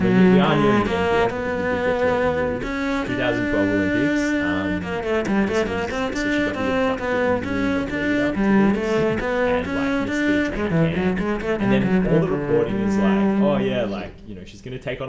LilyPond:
\new Staff \with { instrumentName = "cello" } { \time 4/4 \tempo 4 = 137 fis4 gis4 ais4 b4~ | b2 cis'4 d'4~ | d'2. ais8 a8 | g8 a8 ais8 c'8 d'4 c'4 |
b4 cis'4 d'4 g4 | a4 b4 cis'4 d'4 | gis8 e8 fis8 gis8 a8 g8 fis8 e8 | d4 g2. | }